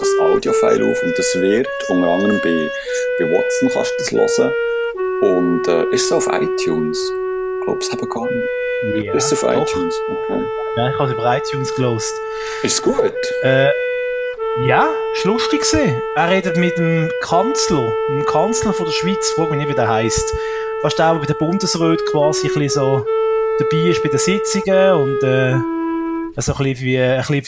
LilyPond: \new Staff \with { instrumentName = "clarinet" } { \time 4/4 \tempo 4 = 73 g'8 a'8 b'4 cis''4. b'8~ | b'4 ais'4 fis'2~ | fis'2 b'4 a'4~ | a'1 |
b'4. a'2~ a'8 | b'4 a'2.~ | a'2~ a'8 gis'8 fis'8 gis'8 | a'2 gis'4 e'4 | }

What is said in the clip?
ein Audiofile auf und das wird unter anderem bei, bei Watson kannst du das hören und äh, ist es auf iTunes? Ich glaube es gar nicht. Ja, ist es auf doch. iTunes? Okay. Ja, ich habe es über iTunes gelost. Ist gut? Äh, ja, ist lustig gewesen. Er redet mit dem Kanzler, dem Kanzler von der Schweiz, frag mich nicht, wie der heisst. Das ist der, der bei der Bundesrat quasi ein bisschen so dabei ist bei den Sitzungen und äh, also ein bisschen wie ein bisschen